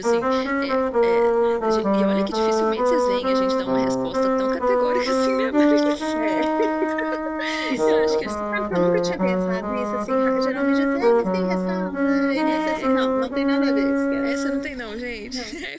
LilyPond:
\new Staff \with { instrumentName = "bassoon" } { \time 4/4 \tempo 4 = 131 ais8 c'8 cis'8 c'8 ais4. a8 | g4 a4 b4 c'4 | c4 c'4 b4 c'4 | d'4 dis'2.~ |
dis'4 dis4 gis4 f4 | fis4 gis4 c'4 cis'4 | ais8 fis4. cis'4 dis'4 | c'4 cis'2. | }